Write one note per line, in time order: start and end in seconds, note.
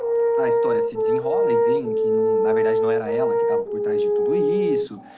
0.00 0.91 A#4
0.94 1.21 A4
1.21 1.82 A#4
1.83 3.04 A4
3.04 3.65 A#4
3.66 4.87 G#4